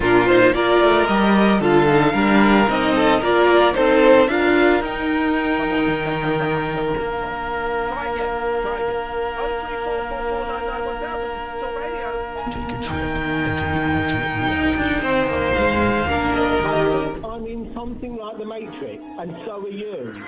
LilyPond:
<<
  \new Staff \with { instrumentName = "violin" } { \time 4/4 \tempo 4 = 112 ais'8 c''8 d''4 dis''4 f''4~ | f''4 dis''4 d''4 c''4 | f''4 g''2.~ | g''4 f''2.~ |
f''1~ | f''1 | g''1~ | g''4 f''4. dis''4. | }
  \new Staff \with { instrumentName = "violin" } { \time 4/4 f'4 ais'2 a'4 | ais'4. a'8 ais'4 a'4 | ais'1~ | ais'1~ |
ais'1~ | ais'1~ | ais'1 | c''2 ais'2 | }
  \new Staff \with { instrumentName = "viola" } { \time 4/4 d'8 dis'8 f'4 g'4 f'8 dis'8 | d'4 dis'4 f'4 dis'4 | f'4 dis'2.~ | dis'4 d'2.~ |
d'1~ | d'1 | dis'1~ | dis'2 d'4 g'4 | }
  \new Staff \with { instrumentName = "cello" } { \time 4/4 ais,4 ais8 a8 g4 d4 | g4 c'4 ais4 c'4 | d'4 dis'2 dis4~ | dis4 ais2.~ |
ais1~ | ais1 | dis2. dis'8 d'8 | c'8 ais8 gis4 ais4 dis4 | }
>>